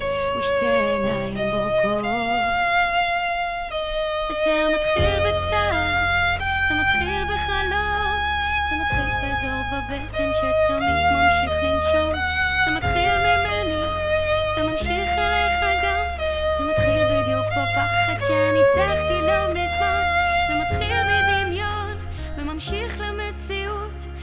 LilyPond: \new Staff \with { instrumentName = "violin" } { \time 4/4 \tempo 4 = 89 cis''2 dis''4 f''4~ | f''4. dis''2~ dis''8~ | dis''8 f''4 g''4 gis''4.~ | gis''2. dis''4 |
f''4 dis''4 fis''4 f''4 | dis''2 f''2 | dis''2 f''4 cis''4 | dis''4 f''2 g''4 | }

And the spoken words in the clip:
ושתי עיניים בורקות. וזה מתחיל בצעד, זה מתחיל בחלום, זה מתחיל באזור בבטן שתמיד ממשיך לנשום, זה מתחיל ממני וממשיך אליך גם, זה מתחיל בדיוק בפחד שניצחתי לא מזמן, זה מתחיל מדמיון וממשיך למציאות,